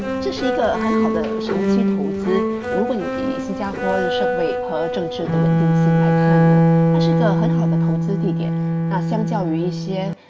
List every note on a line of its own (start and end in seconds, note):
0.00 0.38 C4
0.39 0.73 B3
0.73 1.48 A3
1.50 2.25 G3
2.26 2.62 A3
2.62 2.99 B3
2.99 3.74 C4
3.76 5.26 B3
5.27 10.13 E3